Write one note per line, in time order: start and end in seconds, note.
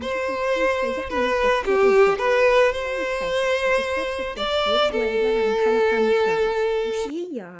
0.01 1.09 C5
1.09 1.64 B4
1.65 2.18 G4
2.18 2.72 B4
2.72 4.36 C5
4.36 4.91 D5
4.91 7.09 A4